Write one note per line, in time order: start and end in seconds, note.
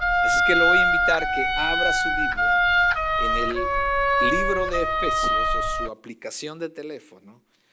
0.00 1.18 F5
1.18 2.35 F#5
2.36 2.94 F5
2.94 3.53 D#5
3.54 4.72 C#5
4.72 5.89 D#5